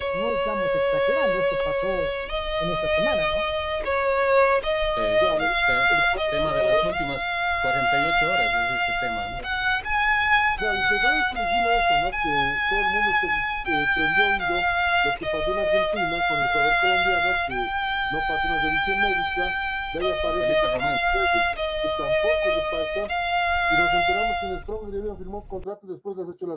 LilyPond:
\new Staff \with { instrumentName = "violin" } { \time 4/4 \tempo 4 = 78 cis''2. dis''4~ | dis''4 cis''4 dis''4 f''4 | dis''4 f''2.~ | f''16 fis''8 gis''4 fis''4 f''4 gis''16~ |
gis''4.~ gis''16 g''4 f''4 dis''16~ | dis''8. f''2 g''4~ g''16~ | g''2 dis''4 f''4 | dis''2 f''2 | }